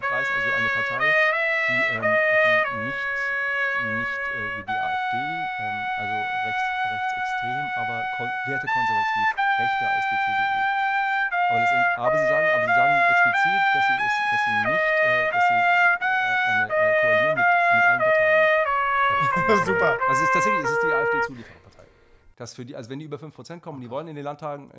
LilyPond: \new Staff \with { instrumentName = "trumpet" } { \time 4/4 \tempo 4 = 90 cis''4. dis''8 e''4 dis''4 | cis''2. fis''4~ | fis''1~ | fis''4 a''4 g''2~ |
g''4 f''4 dis''4 f''4 | g''4 gis''4 dis''4 f''4 | fis''4 dis''4 f''4 dis''4 | cis''4 c''8 ais'8 c''4 ais'4 | }